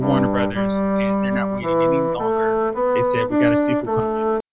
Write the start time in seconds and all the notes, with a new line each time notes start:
0.00 G2
0.54 G3
1.61 E3
2.18 A3
2.74 B3
3.29 D4
3.86 A3